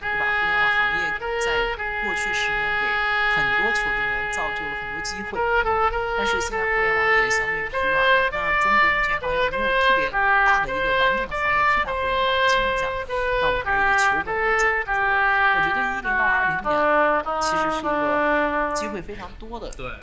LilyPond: \new Staff \with { instrumentName = "oboe" } { \time 4/4 \tempo 4 = 101 gis'2 ais'4 gis'4~ | gis'1~ | gis'4 ais'8 a'8 ais'4 a'4~ | a'4 c''4 d''4. b'8 |
c''4 g'4 c''4 d''4 | c''2 b'4 g'4 | a'4 g'2 fis'4 | d'4 dis'4 d'2 | }